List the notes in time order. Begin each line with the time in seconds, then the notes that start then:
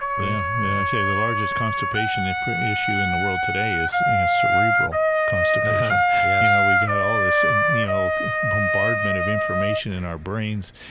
0.00 C#5
1.94 F#5
3.92 F5
4.91 D#5
5.89 F5
6.87 D5
7.86 D#5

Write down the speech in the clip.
Yeah. Yeah, yeah. I say the largest constipation issue in the world today is you know, cerebral constipation. Uh-huh. Yes. You know, we got all this uh, you know bombardment of information in our brains,